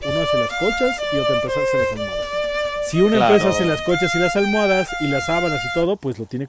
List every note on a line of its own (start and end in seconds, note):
0.01 0.49 D5
0.49 0.98 F5
0.98 1.46 D5
1.46 1.95 C5
1.96 2.93 D5
2.93 3.90 D#5
3.90 4.36 F5
4.36 4.85 G5
4.87 5.85 F5